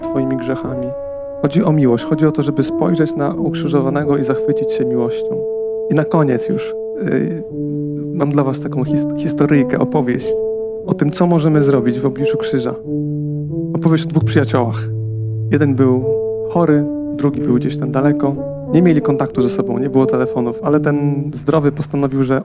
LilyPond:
\new Staff \with { instrumentName = "tuba" } { \time 4/4 \tempo 4 = 90 e'4 cis'2 dis'4 | e'4 e4 a2~ | a2.~ a16 d8.~ | d4~ d16 d'4 b4 a8.~ |
a16 fis4 gis4 a4 d8.~ | d16 e4 a,2~ a,8. | a4 d'4 d4 d'8 cis'8 | b8 a8 g4 a4 d4 | }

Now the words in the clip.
twoimi grzechami. Chodzi o miłość, chodzi o to, żeby spojrzeć na ukrzyżowanego i zachwycić się miłością. I na koniec już yy, mam dla was taką his historyjkę, opowieść o tym, co możemy zrobić w obliczu krzyża. Opowieść o dwóch przyjaciołach. Jeden był chory, drugi był gdzieś tam daleko. Nie mieli kontaktu ze sobą, nie było telefonów, ale ten zdrowy postanowił, że